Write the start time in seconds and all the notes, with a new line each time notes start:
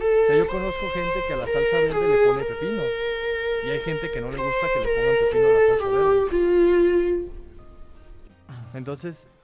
0.00 A4
0.48 C5
1.46 A#4
1.91 G#4
2.40 A#4
4.37 C5
4.84 A#4
5.32 A4
5.80 G4
6.31 F4